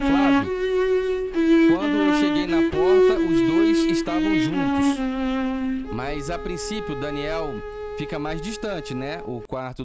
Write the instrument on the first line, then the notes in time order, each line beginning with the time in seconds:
viola
0.00 C#4
0.43 F#4
1.34 E4
1.80 D4
2.48 E4
2.73 F#4
3.15 E4
4.07 D#4
4.53 C#4
4.95 C4
5.84 G#4